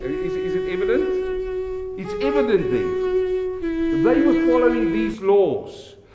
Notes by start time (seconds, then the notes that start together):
0.00 F#4
2.04 G#4
2.59 F#4
3.61 E4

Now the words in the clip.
Is, is it evident? It's evident there. They were following these laws,